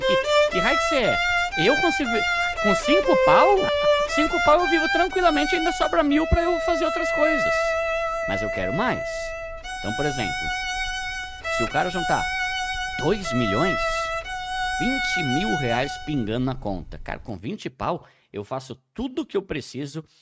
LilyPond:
\new Staff \with { instrumentName = "violin" } { \time 4/4 \tempo 4 = 118 c''8 d''8 e''4 f''4 g''4 | f''4 e''8 d''8 c''4 d''4 | e''8 f''8 g''4 fis''2 | e''1~ |
e''2. fis''4~ | fis''2~ fis''8 e''8 fis''4~ | fis''2 e''2 | fis''1 | }